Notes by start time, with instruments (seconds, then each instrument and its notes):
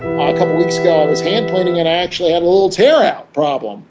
0.00 tuba E3, trombone B3, horn G4, trumpet E5